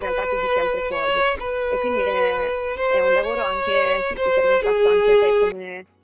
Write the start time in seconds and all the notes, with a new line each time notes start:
0.01 B4
0.91 C#5
1.39 B4
2.77 C5
3.23 C#5
4.16 C5
4.62 G#4